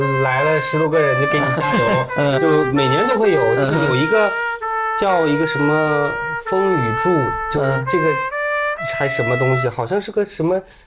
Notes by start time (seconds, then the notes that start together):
0.00 C5
0.92 D5
1.60 C5
2.08 B4
2.31 G4
2.75 A4
3.22 G4
3.71 A#4
4.60 A4
5.08 A#4
6.45 A4
7.62 A#4
7.85 C5
8.30 D5
8.77 E5